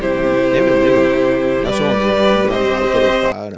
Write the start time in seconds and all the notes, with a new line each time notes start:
0.00 C3 E4 G4 C5
1.64 G3 G4 B4 D5
2.50 C4 C5 D#5